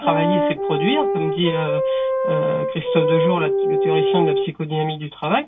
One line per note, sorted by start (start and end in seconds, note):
0.02 0.55 D4
0.55 1.39 G4
1.43 1.66 B4
1.66 2.78 C5
2.82 3.36 B4
3.36 4.48 G4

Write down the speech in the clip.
Travailler, c'est produire, comme dit euh, euh, Christophe Dejour, le théoricien de la psychodynamique du travail.